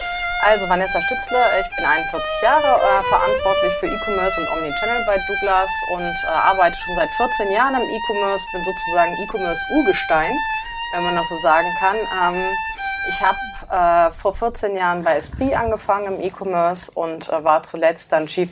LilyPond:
\new Staff \with { instrumentName = "violin" } { \time 4/4 \tempo 4 = 141 f''2 g''4 f''4 | g''4 dis''4 d''8 c''8 b'8 c''8 | d''4 e''2 f''4 | g''4 a''4 g''2 |
a''2 ais''2 | a''2 g''2 | a''4 ais''2 a''4 | ais''4 a''4 g''2 | }